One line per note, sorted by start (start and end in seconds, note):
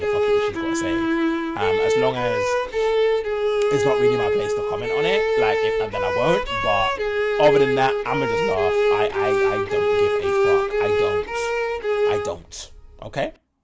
0.00 0.54 G#4
0.54 1.60 E4
1.60 2.13 A4
2.15 2.68 B4
2.72 3.23 A4
3.23 4.82 G#4
4.82 5.89 A4
5.91 6.45 B4
6.46 6.97 C#5
6.97 8.05 G#4
8.05 8.56 A#4
8.56 9.10 G#4
9.13 9.67 G4
9.69 10.22 G#4
10.22 10.71 G4
10.71 11.24 G#4
11.27 11.80 A#4
11.81 12.35 G#4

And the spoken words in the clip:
the fuck it is she's got to say. Um, as long as it's not really my place to comment on it, like, if, and then I won't. But other than that, I'ma just laugh. I, I, I don't give a fuck. I don't. I don't. Okay,